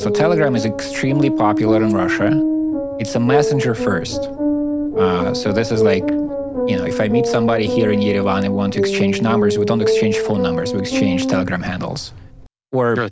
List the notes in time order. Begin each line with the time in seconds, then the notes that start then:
0.00 G#3
0.54 C#4
1.08 D#4
1.65 E4
2.18 D#4
2.72 C#4
3.27 A3
3.77 B3
4.11 C#4
4.37 D4
4.93 A3
5.18 B3
5.45 C#4
5.73 A3
5.99 D4
6.26 C#4
6.54 B3
7.10 A#3
7.65 B3
8.74 G3
9.27 G#3
9.80 A3
10.35 B3
10.90 C4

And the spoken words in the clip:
So, Telegram is extremely popular in Russia. It's a messenger first. Uh, so, this is like, you know, if I meet somebody here in Yerevan and want to exchange numbers, we don't exchange phone numbers, we exchange Telegram handles or sure.